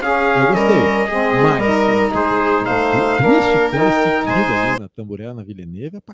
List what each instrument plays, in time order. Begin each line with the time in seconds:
0.00 bassoon C#4, saxophone C#4, viola G#4, trumpet F5
0.53 bassoon G3, viola A#4, trumpet D#5
1.06 bassoon G#3, saxophone C4, viola G#4
1.57 bassoon G3, viola A#4
1.63 saxophone D#4
2.13 bassoon G#3, viola G#4, trumpet C5
2.65 bassoon A3, viola C5, trumpet F5
3.20 bassoon A#3, saxophone D4, viola A#4
3.71 bassoon D#3, saxophone D#4, trumpet G5
4.25 bassoon G#3, viola C5, trumpet G#5